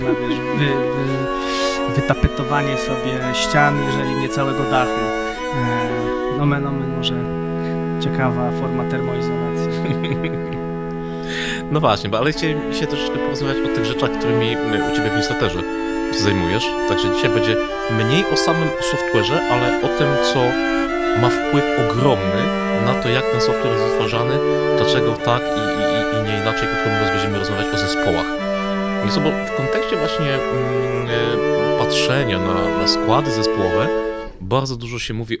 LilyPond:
<<
  \new Staff \with { instrumentName = "violin" } { \time 4/4 \tempo 4 = 56 b'4 cis''4 dis''4 e''8 fis''16 gis''16 | fis''2 e''2~ | e''1~ | e''4. fis''4 a''4.~ |
a''8 g''4 a''4 g''4 f''8~ | f''8 e''2 d''4 fis''8~ | fis''8 g''4 fis''4 e''4.~ | e''4 d''4 e''4 cis''4 | }
  \new Staff \with { instrumentName = "violin" } { \time 4/4 fis'2. b'4 | cis''4 b'8 fis'8 gis'2~ | gis'2.~ gis'8 a'8~ | a'2.~ a'8 d''8~ |
d''4 c''4 f''8 d''8 e''4 | d''4. cis''4 a'4 d''8~ | d''8 e''4 d''2 cis''8~ | cis''4 a'4 b'4 a'4 | }
  \new Staff \with { instrumentName = "viola" } { \time 4/4 dis'4 cis'4 b4. e'8~ | e'4 dis'4 b2~ | b2.~ b8 cis'8 | d'8 e'8 cis'8 d'4 e'4 f'8~ |
f'8 g'4 f'4. e'8 f'8 | a'8 ais'4 a'8 g'8 fis'4 a'8~ | a'2~ a'8 b'4 a'8~ | a'16 g'8. fis'4 e'2 | }
  \new Staff \with { instrumentName = "cello" } { \time 4/4 b4 ais4 a4 gis4 | a4 b4 e2~ | e2.~ e8 a8 | b8 cis'8 a8 d'4 cis'4 d'8~ |
d'8 e'4 f'8 d'8 b8 cis'8 d'8~ | d'8 g4 a4 d4 d'8~ | d'8 cis'4 d'4 g4 a8~ | a4 d4 gis4 a4 | }
>>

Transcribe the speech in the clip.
na wiesz, wy, wy, wytapetowanie sobie ścian, jeżeli nie całego dachu. E, nomen omen może ciekawa forma termoizolacji. No właśnie, bo ale chciałem dzisiaj troszeczkę porozmawiać o tych rzeczach, którymi u ciebie w newsletterze się zajmujesz. Także dzisiaj będzie mniej o samym software'ze, ale o tym, co ma wpływ ogromny na to, jak ten software jest wytwarzany, dlaczego tak i, i, i nie inaczej. Krótko mówiąc, będziemy rozmawiać o zespołach. Jest bo w kontekście właśnie mm, e, patrzenia na, na składy zespołowe, bardzo dużo się mówi